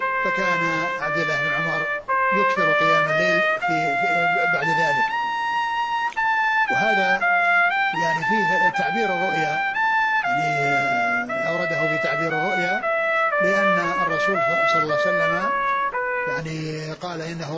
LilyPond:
\new Staff \with { instrumentName = "trumpet" } { \time 4/4 \tempo 4 = 117 c''2 d''2 | c''4 d''4 dis''4 f''4~ | f''4 a''4 ais''2 | a''4 g''4 f''4 g''8 ais''8 |
a''4 g''2 a''4 | f''2 e''2 | fis''4 e''4 d''4 cis''8 d''8 | e''4 d''4 cis''4 b'4 | }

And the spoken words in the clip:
فكان عبد الله بن عمر يكثر قيام الليل في, في بعد ذلك. وهذا يعني فيه تعبير الرؤيا يعني آه، أورده في تعبير الرؤيا لأن الرسول صلى الله عليه وسلم يعني قال إنه